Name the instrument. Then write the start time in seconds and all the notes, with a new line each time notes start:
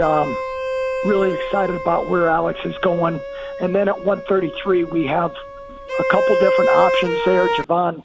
violin
0.01 C5
2.36 C#5
5.88 C5
7.04 A#4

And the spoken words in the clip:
um, really excited about where Alex is going. And then at 133, we have a couple different options there. Jevon